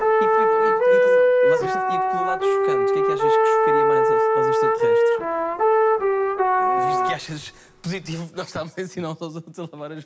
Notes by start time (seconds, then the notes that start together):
0.00 A4
0.80 B4
1.60 F#4
2.40 G4
3.19 A4
4.79 A#4
5.19 E4
5.59 A4
6.00 G4
6.37 F#4